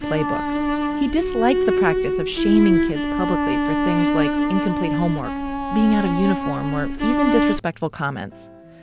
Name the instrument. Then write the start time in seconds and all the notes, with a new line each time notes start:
viola
0.01 D4
1.16 F#4
2.36 E4
2.94 D4
5.23 C#4
6.99 D4